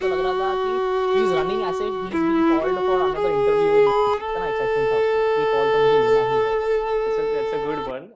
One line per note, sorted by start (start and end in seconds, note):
0.00 2.11 F#4
2.12 2.63 E4
2.63 3.15 F#4
3.15 4.20 G#4
4.20 7.89 A4